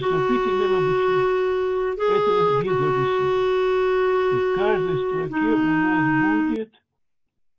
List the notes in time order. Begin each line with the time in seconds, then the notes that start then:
0.00 F#4
1.97 G#4
2.64 F#4
5.29 D#4